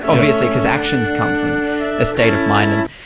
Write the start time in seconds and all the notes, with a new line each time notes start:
0.00 A3 C#4 A4 E5
0.71 D4 F#5
1.79 E5
2.15 C#4 E4 A5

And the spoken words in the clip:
Obviously, because actions come from a state of mind. And